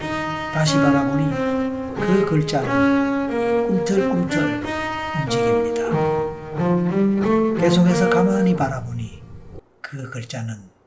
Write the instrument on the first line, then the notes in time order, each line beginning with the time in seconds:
double bass
0.00 D#4
0.66 C#4
1.30 C4
1.98 G#3
2.66 C#4
3.29 A#3
3.95 C4
4.29 D4
4.64 D#4
5.27 A#3
5.92 D#3
6.58 F3
6.89 G3
7.24 A3
7.57 F3
7.89 A#3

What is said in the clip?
다시 바라보니 그 글자는 꿈틀꿈틀 움직입니다. 계속해서 가만히 바라보니 그 글자는